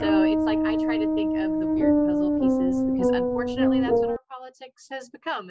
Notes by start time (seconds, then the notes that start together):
0.00 D#4
1.80 D4
2.39 C4
2.99 B3
3.57 C4
3.88 A#3